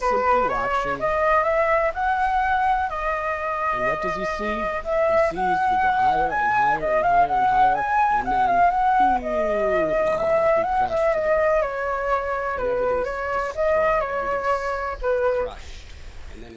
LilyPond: \new Staff \with { instrumentName = "flute" } { \time 4/4 \tempo 4 = 124 b'4 cis''4 dis''4 e''4 | fis''2 dis''2~ | dis''2 e''4 fis''4~ | fis''4 gis''4 dis''8 f''8 fis''4 |
gis''4 fis''8 f''8 fis''4 dis''4~ | dis''4 e''4 fis''8 e''8 dis''4 | cis''2 b'4 cis''4 | dis''4 cis''2 b'4 | }